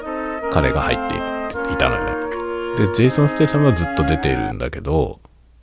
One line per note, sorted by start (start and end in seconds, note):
0.00 0.40 C4
0.00 0.38 D#4
0.00 0.41 A4
0.00 0.75 D#5
0.40 0.78 A#3
0.40 0.77 C#4
0.40 0.78 A#4
0.75 1.52 A3
0.75 1.52 C4
0.75 1.52 C5
0.75 1.13 F5
1.16 1.54 D#5
1.52 3.02 A#3
1.52 1.90 C#4
1.52 2.27 F4
1.52 3.03 C#5
1.93 2.30 D#4
2.30 3.05 F4
2.30 3.02 A#4
3.02 3.77 C4
3.02 3.77 D#4
3.02 4.52 G#4
3.02 3.78 D#5
3.77 4.14 C#4
3.77 4.52 C#4
3.77 4.16 F5
4.16 4.52 D#4
4.16 4.52 F#5